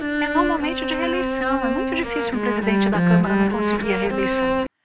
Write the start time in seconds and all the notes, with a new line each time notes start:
0.00 D4
0.60 C4
2.03 A#3
2.33 G#3
2.62 G3
2.95 F3
3.24 G3
3.50 G#3
3.81 A#3
4.10 C4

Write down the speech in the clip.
é normalmente de reeleição. É muito difícil um presidente da Câmara não conseguir a reeleição.